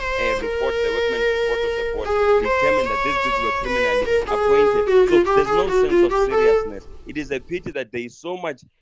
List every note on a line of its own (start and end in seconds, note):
0.00 0.41 C5
0.41 2.03 A#4
2.04 2.44 G#4
2.44 2.84 C5
2.85 3.64 C#5
3.64 4.05 B4
4.05 4.25 A#4
4.26 4.87 G#4
4.87 5.07 F#4
5.08 5.25 F4
5.25 5.46 G4
5.46 5.66 G#4
5.68 5.88 F#4
5.89 6.10 F4
6.10 6.30 G4
6.31 6.71 A4